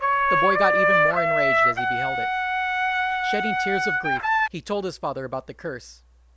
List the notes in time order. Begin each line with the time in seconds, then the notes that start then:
0.00 C#5
0.54 D5
1.15 E5
1.76 F#5
4.04 G5
4.22 A5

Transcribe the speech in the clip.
The boy got even more enraged as he beheld it. Shedding tears of grief, he told his father about the curse.